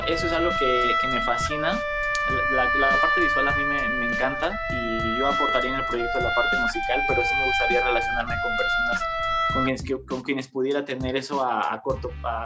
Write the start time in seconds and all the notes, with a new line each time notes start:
0.00 E5
1.49 D5
4.50 E5
5.97 F5
6.73 G5
8.27 F5
8.99 E5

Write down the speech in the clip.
Eso es algo que, que me fascina. La, la, parte visual a mí me, me, encanta y yo aportaría en el proyecto la parte musical, pero sí me gustaría relacionarme con personas con quienes, con quienes pudiera tener eso a, a corto,